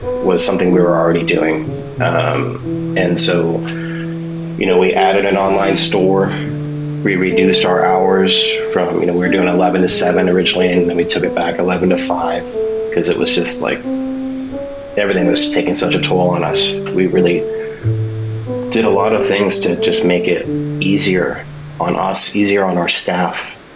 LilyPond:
\new Staff \with { instrumentName = "tuba" } { \time 4/4 \tempo 4 = 91 b4 e4 dis8 cis8 b,4 | e2. a8 g8 | fis16 f16 e8 d2 a4~ | a2 d'4 gis4 |
a4 b4 c'8 b8 a4 | b4 c'4 cis'4 d'4 | d4 g4 a4 a,4 | b8 a8 g4 a4 d4 | }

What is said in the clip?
was something we were already doing. Um, and so, you know, we added an online store. We reduced our hours from, you know, we were doing 11 to 7 originally, and then we took it back 11 to 5 because it was just like everything was taking such a toll on us. We really did a lot of things to just make it easier on us, easier on our staff,